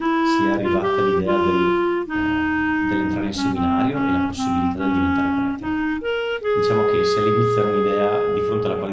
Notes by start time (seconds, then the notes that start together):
0.00 E4
0.61 F4
0.81 G4
1.25 F4
2.06 D#4
3.34 C#4
3.53 C4
3.90 C#4
4.35 C4
4.75 C#4
5.59 D#4
6.01 A#4
6.41 G#4